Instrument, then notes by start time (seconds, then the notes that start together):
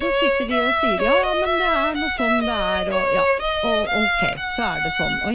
violin
0.00 C#5
0.50 E5
0.99 C#5
1.23 D#5
1.45 E5
1.94 F#5
2.18 E5
2.41 D#5
2.91 C#5
3.39 D#5
3.86 F5
4.36 F#5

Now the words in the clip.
så sitter de og sier ja, men det er noe sånn det er, og ja, og ok, så er det sånn. Og